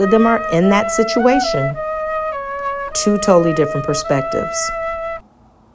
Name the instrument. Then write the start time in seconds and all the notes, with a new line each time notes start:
flute
0.00 D#5
0.61 E5
1.18 F#5
1.43 E5
1.74 D#5
2.32 C#5
2.90 D#5
4.03 E5